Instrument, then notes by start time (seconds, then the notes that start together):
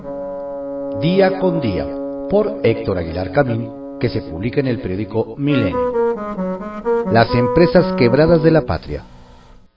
bassoon
0.00 C#3
5.47 C#4
5.69 B3
5.92 A#3
6.14 G#3
6.35 F#3
6.59 G#3
6.83 A#3
7.04 F#3
7.26 B3
7.75 F#3
8.21 B2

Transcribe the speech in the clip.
Día con Día, por Héctor Aguilar Camín, que se publica en el periódico Milenio. Las empresas quebradas de la patria.